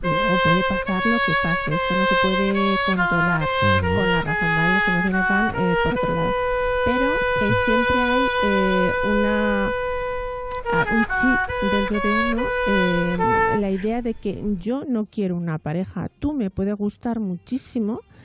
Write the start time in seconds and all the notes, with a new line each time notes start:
0.03 C5
0.85 C#5
1.70 C5
2.53 C#5
2.96 F4
3.40 C5
3.82 A#4
4.25 G#4
5.11 F#4
5.53 A#4
5.95 B4
10.64 A#4
10.85 G#4
11.09 F#4
11.48 B4
11.93 C#5
12.36 B4
13.18 A4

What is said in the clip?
Luego puede pasar lo que pase, esto no se puede controlar con la razón, ¿vale? Las emociones van eh, por otro lado. Pero eh, siempre hay eh, una a- un chip dentro de uno, eh, la idea de que yo no quiero una pareja, tú me puedes gustar muchísimo,